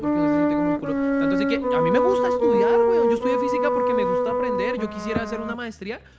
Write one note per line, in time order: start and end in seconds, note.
0.00 0.79 D4
0.81 1.60 C#4
1.60 2.38 B3
2.38 3.17 A#3
3.19 4.76 B3
4.76 5.55 G#3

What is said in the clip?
Porque uno se siente como un culo. Tanto así que a mí me gusta estudiar, weón. Yo estudié física porque me gusta aprender. Yo quisiera hacer una maestría,